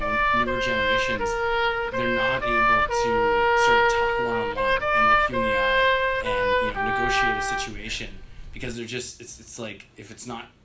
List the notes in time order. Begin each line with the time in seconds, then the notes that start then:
0.00 D5
0.46 C5
1.19 A#4
1.92 C5
2.40 D5
2.88 A#4
4.55 C5
4.80 D5
5.32 C5
6.24 B4
6.74 G4